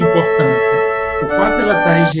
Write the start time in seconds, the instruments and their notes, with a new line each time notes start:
0.00 tuba A3, trombone A4, horn C#5, trumpet E5
1.27 tuba D4, horn D5, trumpet F#5
1.70 tuba B3, trombone D4, trumpet G5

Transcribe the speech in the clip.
importância. O fato dela estar tá, IgE